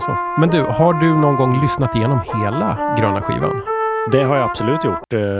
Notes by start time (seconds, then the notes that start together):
0.00 F4
0.48 D#4
0.90 F4
1.80 E4
2.31 F4
2.52 E4
2.75 D4
3.20 E4
3.40 G4
3.66 A4
4.10 G4
4.33 F4
4.57 E4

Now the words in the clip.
Så. Men du, har du någon gång lyssnat igenom hela gröna skivan? Det har jag absolut gjort.